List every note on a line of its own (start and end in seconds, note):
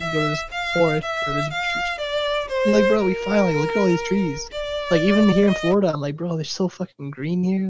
0.00 0.48 E5
0.51 1.01 F5
1.02 1.50 E5
1.50 1.98 F5
1.98 2.48 D5
2.48 2.98 C5
2.98 4.48 A#4
4.51 5.47 D5
5.47 5.72 D#5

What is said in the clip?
You go to this forest where there's a bunch of trees. You're like, bro, we finally look at all these trees. Like even here in Florida, I'm like, bro, they're so fucking green here.